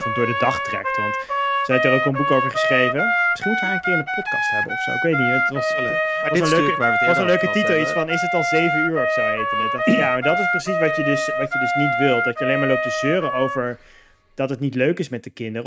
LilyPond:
\new Staff \with { instrumentName = "trumpet" } { \time 4/4 \tempo 4 = 141 cis''2 c''4 cis''4 | dis''4 cis''4 dis''4 f''4 | fis''4 f''8 fis''8 gis''4 fis''4 | f''4 dis''2 cis''4 |
f''4 dis''2 f''4~ | f''4 dis''4 cis''4 dis''4 | f''4 dis''2 f''4~ | f''4 dis''2 cis''4 | }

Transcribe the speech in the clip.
van door de dag trekt. Want zij heeft er ook een boek over geschreven. Misschien moeten we haar een keer in een podcast hebben of zo. Ik weet niet. Het was, Zo leuk. Maar was dit is een leuke, waar we het was een leuke titel. Iets van, is het al zeven uur of zo heette het. dacht ik, ja, maar dat is precies wat je, dus, wat je dus niet wilt. Dat je alleen maar loopt te zeuren over dat het niet leuk is met de kinderen.